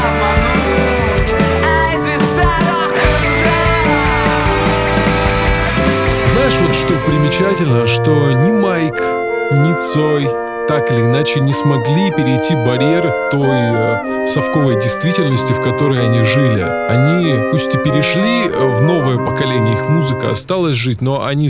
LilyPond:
<<
  \new Staff \with { instrumentName = "trumpet" } { \time 4/4 \tempo 4 = 94 f''4 e''2 d''4~ | d''4 e''4 fis''4 g''4~ | g''4 e''2 c''4 | d''2 f''4. dis''8 |
d''2 ais''4 g''4 | f''4 g''8 f''8 dis''4 d''4 | c''4 dis''4 f''4 dis''8 d''8 | dis''4 d''4 c''2 | }
  \new Staff \with { instrumentName = "horn" } { \time 4/4 d''2 cis''4 a'4 | b'4 a'2 b'4~ | b'4 g'2 a'4 | f'1~ |
f'2 ais'2 | c''4 d''4 g'8 c''4 b'8 | g'4 c''4 d''4 c''4~ | c''4 b'4 g'2 | }
  \new Staff \with { instrumentName = "trombone" } { \time 4/4 a'4 b'4 a'8 g'8 fis'4 | g'4 e'4 d'2~ | d'4 c'2. | ais2 c'8 ais8 c'4 |
ais2 f'8 d'8 dis'4~ | dis'4 d'4 dis'8 f'8 g'4 | dis'4 g'4 gis'4 g'4 | gis'8 f'8 d'8 dis'16 f'16 dis'2 | }
  \new Staff \with { instrumentName = "tuba" } { \time 4/4 d'4 g4 a4 d4 | b4 cis'4 d'4 g4~ | g4 c'4 c4 f4 | ais,4 ais4 a2 |
ais2 d'8 ais8 dis'4 | a4 b4 c'4 g4 | c4 c'4 b4 c'4 | f4 g4 c2 | }
>>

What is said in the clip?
обмануть. Ай, звезда Знаешь, вот что примечательно, что ни Майк, ни Цой, так или иначе не смогли перейти барьер той э, совковой действительности, в которой они жили. Они, пусть и перешли э, в новое поколение, их музыка осталась жить, но они